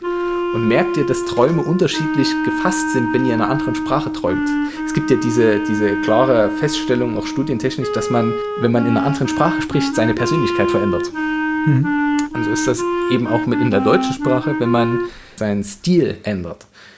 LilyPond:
\new Staff \with { instrumentName = "clarinet" } { \time 4/4 \tempo 4 = 127 f'1 | dis'1~ | dis'4 d'4 dis'2~ | dis'1~ |
dis'8 gis'2 cis'4 dis'8~ | dis'8 cis'8 dis'8 f'2 dis'8~ | dis'4 d'4 dis'4 f'4 | dis'8 d'8 c'4 d'8 dis'8 f'4 | }